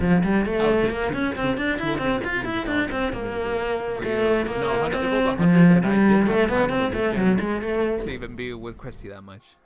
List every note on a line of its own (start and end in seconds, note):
0.00 0.22 F3
0.23 0.46 G3
0.46 0.90 A3
0.90 1.12 A#3
1.13 1.35 C#4
1.35 1.57 C4
1.57 1.78 D4
1.78 1.98 E4
1.98 2.20 C4
2.24 2.44 F4
2.44 2.66 E4
2.66 2.88 D4
2.91 3.12 C4
3.12 4.02 A#3
4.03 4.46 A3
4.46 4.90 A#3
4.92 5.37 C4
5.38 5.82 F3
5.83 6.27 G3
6.27 6.49 A3
6.49 6.69 B3
6.69 6.91 C4
6.93 7.15 A3
7.15 7.38 F#3
7.40 7.61 G#3
7.61 8.06 A3